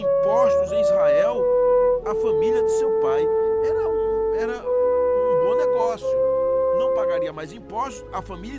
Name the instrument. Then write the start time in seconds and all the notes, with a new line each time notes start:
horn
0.00 C#5
0.67 D5
1.33 B4
2.02 A4
4.62 B4
6.01 C5